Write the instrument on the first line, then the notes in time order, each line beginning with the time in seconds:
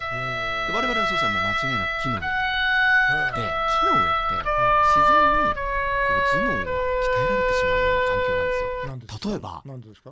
oboe
0.00 E5
2.21 F#5
3.32 E5
4.44 D5
5.55 C#5
6.65 B4